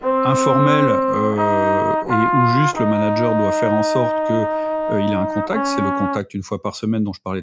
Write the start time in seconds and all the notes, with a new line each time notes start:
0.02 C4
1.36 D#4
2.09 F4
2.74 D#4
5.53 C#4